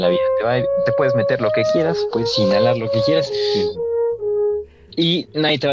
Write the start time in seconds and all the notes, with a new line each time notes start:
0.00 C5
0.48 C#5
1.39 D#5
1.86 G#4
2.11 A#4
2.32 C5
2.80 C#5
3.26 G#4
3.75 A#4
4.18 G#4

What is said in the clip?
la vida. Te, va a ir- te puedes meter lo que quieras, puedes inhalar lo que quieras sí. y nadie te va